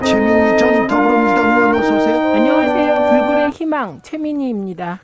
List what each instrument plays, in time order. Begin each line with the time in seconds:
0.00 tuba C4, trombone D#4, horn A4, trumpet D#5
0.88 tuba D4, trombone F4, horn A#4, trumpet F5
1.73 trombone D#4, tuba D#4, trumpet G5
2.21 horn C5
2.61 tuba B3, trombone D4, horn D5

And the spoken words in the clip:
최민희 전 더불어민주당 의원 어서 오세요. 안녕하세요. 불굴의 희망 최민희입니다.